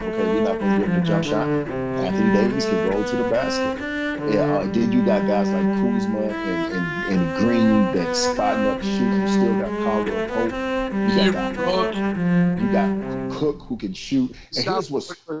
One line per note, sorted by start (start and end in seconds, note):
0.00 0.60 A3
0.60 0.81 G3
0.86 1.05 F3
1.05 1.24 E3
1.24 1.66 D3
1.68 2.08 C3
2.08 2.50 G3
2.50 2.92 A3
2.92 3.34 B3
3.34 3.76 C4
3.79 4.18 D4
4.18 4.60 D3
4.62 6.29 G3
6.29 6.71 E4
6.71 7.13 F4
7.14 7.97 C4
7.97 8.36 B3
8.36 8.78 C4
8.81 9.64 G3
9.64 10.06 G#3
10.09 10.28 A3
10.28 10.49 B3
10.50 10.91 C4
10.91 11.33 G3
11.33 11.54 C4
11.55 11.73 B3
11.73 11.94 A3
11.94 12.15 G3
12.15 12.57 F3
12.59 13.00 G3
13.00 13.42 C3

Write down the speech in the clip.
Okay, we're not going to give him the jump shot. Anthony Davis can roll to the basket. Yeah, uh, then you got guys like Kuzma and and and Green that is spotting up, shoot. You still got Caldwell Pope. You got that. Cook, You got Cook who can shoot. And shot here's what's